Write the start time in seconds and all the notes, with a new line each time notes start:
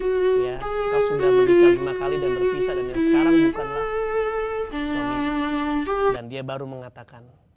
0.00 F#4
0.61 G#4
1.19 F#4
1.46 F4
1.75 F#4
2.94 E4
3.53 A4
4.71 D4
5.86 G4